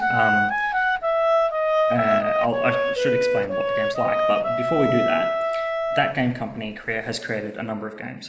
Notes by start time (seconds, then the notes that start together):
0.00 F#5
0.49 G#5
0.73 F#5
1.01 E5
1.50 D#5
1.96 E5
2.21 D#5
2.50 C#5
2.96 B4
3.48 C#5
3.94 D#5
4.42 E5